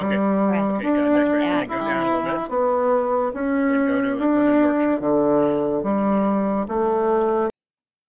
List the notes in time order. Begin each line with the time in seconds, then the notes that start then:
0.00 G3
0.81 D4
1.69 E4
2.48 B3
3.33 C#4
4.19 D4
5.00 D3
5.83 G3
6.67 A3